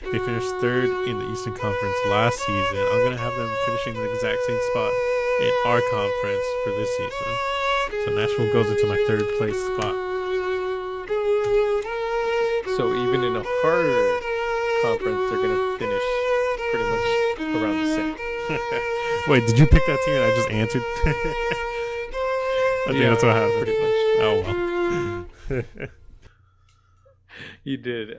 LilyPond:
\new Staff \with { instrumentName = "violin" } { \time 4/4 \tempo 4 = 76 fis'2 b'4 cis''8 b'8 | cis''4 b'2.~ | b'4 cis''4 gis'2 | fis'2 gis'4 ais'4 |
fis'4 b'4 ais'4 fis'4 | b'4 ais'4 dis'4 ais'4~ | ais'4 c''4 ais'2 | c''4 ais'4 a'4 f'4 | }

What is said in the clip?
They finished third in the Eastern Conference last season. I'm gonna have them finishing the exact same spot in our conference for this season. So Nashville goes into my third place spot. So even in a harder conference, they're gonna finish pretty much around the same. Wait, did you pick that team and I just answered? I think Yeah, that's what happened. Pretty much. Oh well. You did.